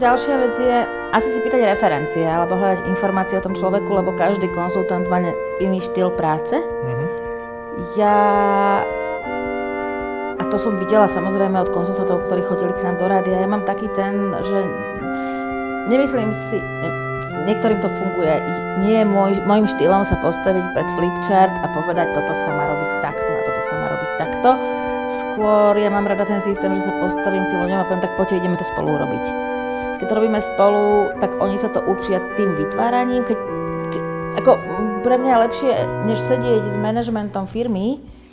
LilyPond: <<
  \new Staff \with { instrumentName = "trumpet" } { \time 4/4 \tempo 4 = 52 ais'4 c''4 d''4 c''4~ | c''4 d''2 f''4~ | f''4 dis''4 d''2~ | d''8 dis''8 f''4 e''4 f''4~ |
f''4 g''4 a''4 g''8 f''8 | e''8 fis''8 g''4 e''4 fis''8 g''8 | a''4 g''4 fis''4 d''4~ | d''4 cis''2 b'4 | }
  \new Staff \with { instrumentName = "horn" } { \time 4/4 f'2 ais'4 a'4 | c''4 ais'2 c''4 | g'1 | b'4 c''2.~ |
c''2. b'4 | c''4 b'4 a'2~ | a'4 b'4 cis''4 b'8 ais'8 | b'2 ais'4 fis'4 | }
  \new Staff \with { instrumentName = "trombone" } { \time 4/4 d'4 f'2.~ | f'2.~ f'8 dis'8 | d'4 c'4 b2 | g'2. a'4~ |
a'4 e'4 f'8 e'8 d'4 | a'4 d'4 e'4 d'4 | e'4 d'4 fis'2 | g'2 fis'8 e'8 dis'4 | }
  \new Staff \with { instrumentName = "tuba" } { \time 4/4 ais4 a4 ais4 f4 | a4 ais2 a4 | b4 c'4 g2~ | g4 c'4 c4 f4~ |
f4 c'4 f4 g4 | a4 b4 cis'4 d'4 | cis'4 b4 ais4 b4 | g4 e4 fis4 b,4 | }
>>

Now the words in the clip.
ďalšia vec je asi si pýtať referencie alebo hľadať informácie o tom človeku, lebo každý konzultant má iný štýl práce. Uh-huh. Ja a to som videla samozrejme od konzultantov, ktorí chodili k nám do rádia. Ja mám taký ten, že nemyslím si, ne, niektorým to funguje. Nie je môj, môjim štýlom sa postaviť pred flipchart a povedať, toto sa má robiť takto a toto sa má robiť takto Skôr ja mám rada ten systém, že sa postavím tým ľuďom a poviem, tak poďte, ideme to spolu robiť. Keď to robíme spolu, tak oni sa to učia tým vytváraním. Keď, ke, ako pre mňa je lepšie, než sedieť s manažmentom firmy